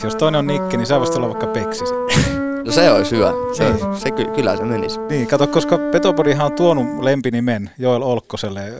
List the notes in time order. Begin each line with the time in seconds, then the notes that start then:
0.00 A3
0.22 G#3
0.44 F#3
0.88 E3
1.32 A3
1.77 B3
2.19 C#4
2.68 D4
3.12 B3
3.56 A3
3.78 G3
3.99 A3
5.33 D4